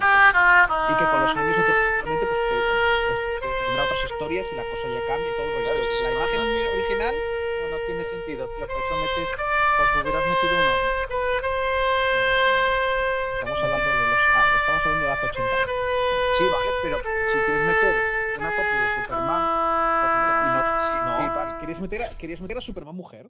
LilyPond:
\new Staff \with { instrumentName = "oboe" } { \time 4/4 \tempo 4 = 88 g'8 f'8 dis'4 a'4 ais'4~ | ais'4 c''4 ais'2~ | ais'1~ | ais'8. c''4 d''4 c''4~ c''16~ |
c''16 b'8 c''2. d''16~ | d''2~ d''8 c''8 b'4~ | b'4 a'2 gis'4 | e'1 | }